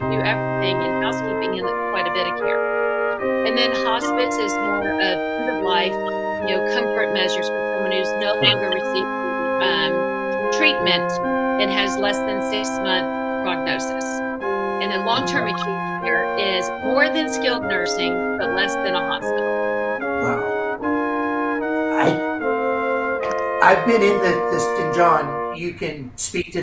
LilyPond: <<
  \new Staff \with { instrumentName = "trumpet" } { \time 4/4 \tempo 4 = 75 c''2 d''4 ais'4 | dis''4 f''4 g''4 ais''4 | gis''1~ | gis''2 g''2~ |
g''2 gis''2 | g''2 f''4 g''4 | gis''4 f''8 fis''8 gis''4 fis''4 | f''4 dis''4 d''2 | }
  \new Staff \with { instrumentName = "horn" } { \time 4/4 g'4. a'8 ais'4 d''4 | c''4 ais'2. | c''1~ | c''1~ |
c''1 | cis''4 c''8 ais'8 gis'4 cis''4 | c''4 gis'4 ais'2 | c''2 ais'2 | }
  \new Staff \with { instrumentName = "trombone" } { \time 4/4 dis'2 f'4 gis'4 | g'4 f'4 dis'2~ | dis'2. c'4~ | c'4 f'2 e'4~ |
e'2 f'2~ | f'4 dis'2 cis'4 | dis'4 cis'8 dis'8 f'4 dis'4 | c'4 f'2. | }
  \new Staff \with { instrumentName = "tuba" } { \time 4/4 c4 c'4 ais2 | c'4 d'4 dis'4 g4 | gis1 | g4 gis8 f8 c'2~ |
c'2 g4 f4 | ais4 c'4 cis'8 c'8 ais4 | gis4 cis'4 d'4 dis'4 | a2 ais2 | }
>>